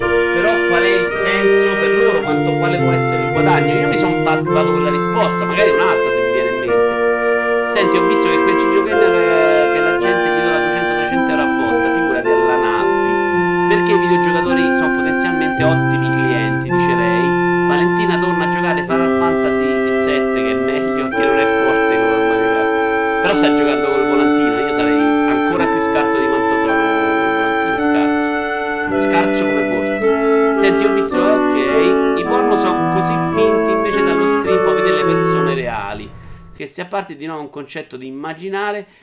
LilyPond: <<
  \new Staff \with { instrumentName = "trumpet" } { \time 4/4 \tempo 4 = 54 d''4 dis''4 f''2 | c''2 d''4 c''4 | f''4 g''2 a''4~ | a''4 g''2 a''4~ |
a''4 e''2 g''4~ | g''4 fis''4. g''8 a''4 | g''4 fis''4 e''2 | d''2 cis''4 d''8 cis''8 | }
  \new Staff \with { instrumentName = "clarinet" } { \time 4/4 ais'2~ ais'8 a'8 ais'4 | a'4 c''4 ais'4 g'4 | c''4 d''4 c''2~ | c''1~ |
c''2. a'4~ | a'1~ | a'2 b'4 a'8 g'8 | fis'4 e'4. fis'16 gis'16 a'4 | }
  \new Staff \with { instrumentName = "clarinet" } { \time 4/4 f'4 g'4 f'2~ | f'2. e'4 | f'2 e'4 f'4~ | f'2 e'4 f'4~ |
f'4 g'2 e'4~ | e'4 d'2 e'4~ | e'4 d'2 cis'4 | d'8 cis'8 b4 a8 cis'8 fis'4 | }
  \new Staff \with { instrumentName = "tuba" } { \time 4/4 ais4 g4 d8 c8 d8 dis8 | f4 a4 ais2 | a4 ais4 c'8 ais8 a8 g8 | f4 c'4 c4 f4~ |
f4 c'2 cis'4~ | cis'4 d'2 cis'4~ | cis'4 d'4 g4 a4 | b8 a8 gis8 e8 a8 gis8 fis8 e8 | }
>>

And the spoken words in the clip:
però qual è il senso per loro, quanto, quale può essere il guadagno. Io mi sono dato quella risposta, magari un'altra se vi viene in mente. Senti, ho visto che quel Cigio Gamer eh, che la gente gli dona 200-300 euro a botta, figurati alla Nappi. Perché i videogiocatori sono potenzialmente ottimi clienti, dice Ray. Valentina torna a giocare Final Fantasy VII, che è meglio perché non è forte come Mario Kart. Però sta giocando col volantino. Io sarei ancora più scarto di quanto sono col volantino. Scarso. Scarso come borsa. Senti, ho visto. Ok. I porno sono così finti. Invece dallo stream puoi vedere le persone reali. Scherzi a parte, di nuovo un concetto di immaginare.